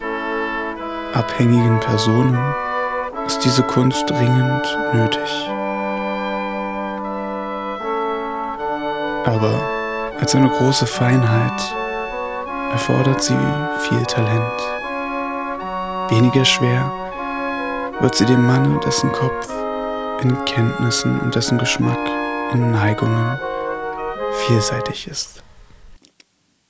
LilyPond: <<
  \new Staff \with { instrumentName = "oboe" } { \time 4/4 \tempo 4 = 77 a'4 b'4 cis''4 d''4 | e''4 fis''2 g''4~ | g''4 e''2 fis''4 | a''4 fis''4 a''2 |
gis''4 fis''4 gis''2 | ais''2 gis''4 fis''4 | cis''4 dis''4 f''4. fis''8 | gis''4 fis''4.~ fis''16 dis''4~ dis''16 | }
  \new Staff \with { instrumentName = "saxophone" } { \time 4/4 e'2 a'4 b'4 | a'2. b'4~ | b'2 a'4. b'8 | cis''4 a'4 d''4 cis''4~ |
cis''8 b'8 a'4 d''4 cis''4~ | cis''2~ cis''8 b'8 ais'4~ | ais'4 gis'2. | ais'4. cis''8 c''8 ais'8 c''4 | }
  \new Staff \with { instrumentName = "trombone" } { \time 4/4 cis'4 e'2 fis'4 | e'4 d'2.~ | d'2 cis'4 d'4 | e'4 d'4 fis'2 |
f'4 fis'2 f'4 | fis'2 f'4 fis'4 | f'4 dis'4 cis'4. dis'8 | f'4 dis'8 f'8 fis'4 gis'4 | }
  \new Staff \with { instrumentName = "bassoon" } { \time 4/4 a4 gis4 a4 b4 | cis'4 d'4 d4 g4~ | g2 a4 d4 | a4 d4 fis8 g8 a8 b8 |
cis'8 d'4. b4 cis'4 | fis2 cis'4 dis'4 | ais4 c'4 cis'2 | d'4 dis'4 dis4 gis4 | }
>>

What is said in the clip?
Abhängigen Personen ist diese Kunst dringend nötig. Aber als eine große Feinheit erfordert sie viel Talent. Weniger schwer wird sie dem Manne, dessen Kopf in Kenntnissen und dessen Geschmack in Neigungen vielseitig ist.